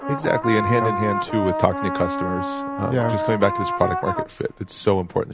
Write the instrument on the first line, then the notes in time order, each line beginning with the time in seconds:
trombone
0.00 C#4
0.25 D#4
0.42 F4
1.28 D#4
1.69 C#4
3.01 D#4
3.40 F4
3.81 F#4
4.05 F4
4.15 D#4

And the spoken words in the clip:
Exactly, and hand in hand too with talking to customers. Um, Yeah. Just coming back to this product market fit that's so important